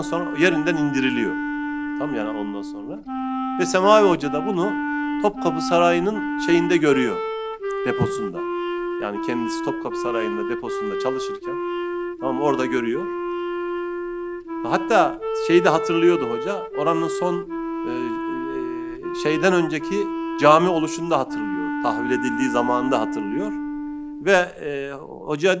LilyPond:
\new Staff \with { instrumentName = "clarinet" } { \time 4/4 \tempo 4 = 79 d'1 | c'4 d'8 c'8 d'4 c'4 | d'4 a'4 g'4 f'4 | e'4 f'4 g'4 f'4 |
e'4 f'2 e'4 | a'2 g'4 e'4~ | e'4 f'4 e'2 | d'1 | }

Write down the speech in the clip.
sonra yerinden indiriliyor. Tam yani ondan sonra. Ve Semavi Hoca da bunu Topkapı Sarayı'nın şeyinde görüyor, deposunda. Yani kendisi Topkapı Sarayı'nda deposunda çalışırken, tamam orada görüyor. Hatta şeyi de hatırlıyordu hoca, oranın son e, e, şeyden önceki cami oluşunu da hatırlıyor. Tahvil edildiği zamanında hatırlıyor. Ve e, hoca